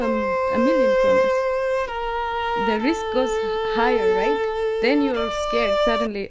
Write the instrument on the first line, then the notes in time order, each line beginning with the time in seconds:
violin
0.00 C5
1.87 A#4
2.79 A4
5.15 D5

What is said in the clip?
a, a million kroners the risk goes higher right? Then you're scared suddenly